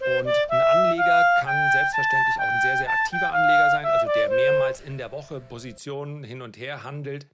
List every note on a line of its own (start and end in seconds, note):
0.00 0.24 C5
0.24 0.48 D5
0.48 0.96 E5
0.96 1.44 F5
1.45 1.92 G5
1.92 2.37 A5
2.37 2.85 G5
2.85 3.09 A5
3.11 3.32 G5
3.32 3.79 F5
3.82 4.05 E5
4.05 4.28 D5
4.28 4.75 C5